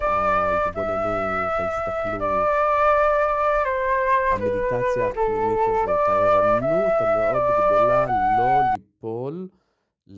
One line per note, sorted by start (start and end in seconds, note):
0.00 0.72 D5
0.74 2.19 E5
2.19 3.65 D5
3.65 4.38 C5
4.39 5.13 B4
5.15 5.86 A4
5.86 6.60 D5
6.61 7.33 E5
7.33 8.06 D5
8.06 8.75 F#5